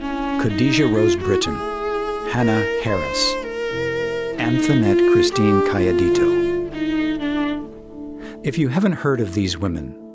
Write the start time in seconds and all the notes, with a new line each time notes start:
0.00 C#4
0.49 D#4
0.95 F4
1.20 F#4
1.42 G#4
2.38 A#4
2.86 C5
3.43 A#4
4.38 D#4
4.83 F4
5.31 G4
5.75 F4
6.73 D#4
7.19 D4